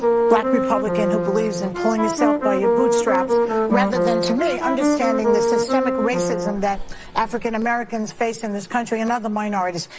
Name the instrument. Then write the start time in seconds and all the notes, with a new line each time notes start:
bassoon
0.00 A#3
0.41 C4
0.85 F3
1.73 F4
1.96 E4
2.17 D4
2.40 C4
2.61 A#3
3.06 C4
3.27 A#3
3.47 A3
3.69 G3
3.93 F3
4.37 F4
4.60 E4
4.79 D4
5.00 C4
5.23 A#3
5.67 C4
6.12 F3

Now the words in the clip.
black Republican who believes in pulling yourself by your bootstraps, rather than, to me, understanding the systemic racism that African Americans face in this country and other minorities.